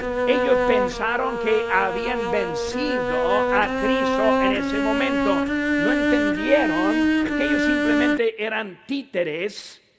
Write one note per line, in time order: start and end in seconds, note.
0.00 0.91 B3
0.91 2.71 A#3
2.71 3.62 B3
3.64 4.55 C4
4.56 5.46 C#4
5.46 6.35 D4
6.35 7.26 D#4
7.29 8.17 D4